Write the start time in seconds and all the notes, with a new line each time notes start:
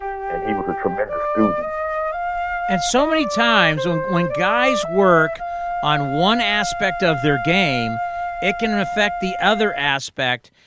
0.00 G4
1.08 D5
1.61 D#5
2.12 F5
2.94 D#5
3.20 D5
3.75 C5
4.29 D5
4.82 E5
5.38 F5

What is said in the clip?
and he was a tremendous student. And so many times when when guys work on one aspect of their game, it can affect the other aspect.